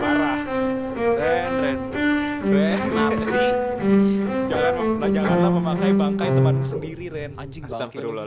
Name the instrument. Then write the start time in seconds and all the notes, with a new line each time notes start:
double bass
0.00 D4
0.46 C4
0.95 A#3
1.19 B3
1.43 C4
1.94 D4
2.41 G3
2.77 C4
2.91 A3
3.30 B3
3.79 G3
4.27 C4
4.55 B3
4.78 A3
5.00 G3
5.27 F3
5.76 G3
6.23 C3